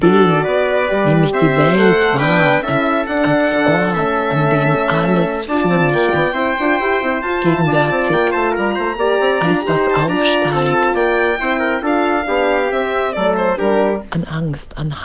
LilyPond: <<
  \new Staff \with { instrumentName = "violin" } { \time 4/4 \tempo 4 = 137 d''2. e''4 | fis''4 g''4 e''4 fis''4~ | fis''4 e''2.~ | e''8 a''4 g''2~ g''8~ |
g''8 a''2 g''8 a''8 ais''8~ | ais''2~ ais''8 a''8 ais''4 | a''4 g''2 f''4~ | f''4 e''4 d''8 c''8 ais'4 | }
  \new Staff \with { instrumentName = "trumpet" } { \time 4/4 a'4 b'2 c''4~ | c''4 b'4 a'2~ | a'1~ | a'8 d''2 c''4.~ |
c''4. d''4. c''8 ais'8 | c''8 d''4. c''4 d''4 | a'4 d''4 c''8 ais'8 a'4 | g'2 a'4 g'4 | }
  \new Staff \with { instrumentName = "horn" } { \time 4/4 fis'2 g'2 | a'4 d'4 e'4 d'4~ | d'4 cis'2.~ | cis'8 f'2 e'8 f'8 g'8 |
e'8 f'2.~ f'8~ | f'8 g'4 f'8 g'4 f'4~ | f'2 e'4 f'4 | d'4 c'4 a4 d'4 | }
  \new Staff \with { instrumentName = "bassoon" } { \time 4/4 d'4 b4 g4 c'4 | a4 b4 cis'4 d'4 | d4 a2.~ | a8 d'8 c'8 ais8 b8 c'8 d'8 e'8 |
c'8 f'8 e'8 d'8 c'8 ais8 a8 g8 | a8 ais8 c'8 d'8 dis'4 d'4 | c'4 ais4 c'4 d'4 | b4 c'4 fis4 g4 | }
>>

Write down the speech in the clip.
dem nehme ich die Welt wahr als, als Ort, an dem alles für mich ist, gegenwärtig. Alles, was aufsteigt an Angst, an